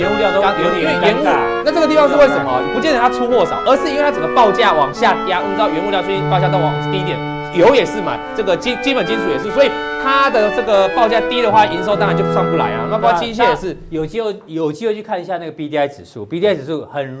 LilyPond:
<<
  \new Staff \with { instrumentName = "oboe" } { \time 4/4 \tempo 4 = 146 f''4 dis''4 f''8 dis''8 cis''4 | dis''4 f''4 fis''4 dis''4 | e''4 cis''4 d''2 | e''4 fis''2.~ |
fis''1~ | fis''4 g''2 fis''4~ | fis''4 a''4 gis''4 fis''8 e''8 | fis''4 e''2. | }
  \new Staff \with { instrumentName = "clarinet" } { \time 4/4 cis''4 c''2 ais'4 | gis'2 fis'2 | gis'4 fis'2. | a'1~ |
a'1~ | a'4 b'4 a'2~ | a'4 d''4 b'2~ | b'8 a'8 gis'2. | }
  \new Staff \with { instrumentName = "saxophone" } { \time 4/4 gis'2 a'4 f'4 | dis'4 cis'2 b4~ | b4 cis'4 b2 | cis'4 d'2.~ |
d'1~ | d'2 e'4 d'4~ | d'4 fis'4. e'4. | dis'4 b2. | }
  \new Staff \with { instrumentName = "double bass" } { \time 4/4 cis'4 gis8 fis8 f4 ais4 | c'4 cis'4 ais4 b4 | gis4 ais4 b2 | a4 d'2 d4~ |
d2. d'4 | c'4 b4 cis'4 d'4~ | d'2 dis'8 e'8 b4 | b,4 e2. | }
>>